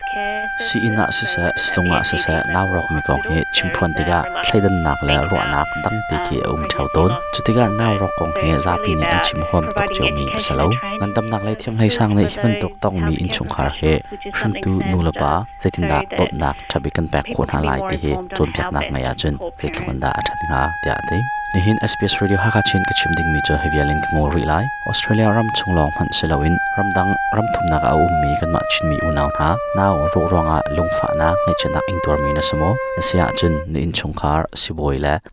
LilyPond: \new Staff \with { instrumentName = "flute" } { \time 4/4 \tempo 4 = 57 g''1 | f''2 d''2~ | d''2. g''4~ | g''1~ |
g''2. gis''4~ | gis''4 g''2 gis''4~ | gis''4 g''4 f''4 dis''4 | d''4 dis''8 d''8 c''2 | }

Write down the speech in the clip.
Si ina se se sunga se se naw rok mi kong he chimphuan tiga thleidan nak le ro nak dang ti ki um chau ton chutiga naw rok kong he zapi ni an chim hom tok cheu mi salo ngandam nak le thiam hlei sang nei himan tok tong mi in chung khar he shun tu nu la pa zetinda bop nak thabi kan pek khon ha lai ti he chon pyak nak ngaya chen zetlungan da athat nga tia te nihin SBS radio haka chin ka chimding mi cho hevialin ka ngori lai. Australia, ram chunglong han selawin ramdang ram thumna ka um mi kan ma chin mi unaw na naw ro ronga lungfa na, ngai chana ing tor mi na samo na sia chun ni in chungkhar siboi la